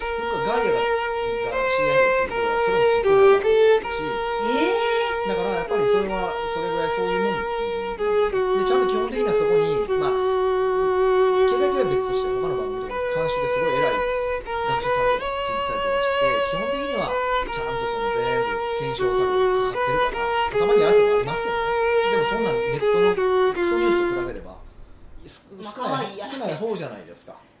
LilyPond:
\new Staff \with { instrumentName = "violin" } { \time 4/4 \tempo 4 = 79 ais'2 c''4 ais'4 | g'8 a'8 ais'2~ ais'8 gis'8 | ais'2~ ais'8 gis'8 fis'4 | gis'4 fis'2.~ |
fis'4 b'2 ais'8 b'8 | cis''2~ cis''8 b'8 ais'4~ | ais'4 fis'4 b'8 ais'8 gis'4 | ais'2 gis'8 fis'8 f'4 | }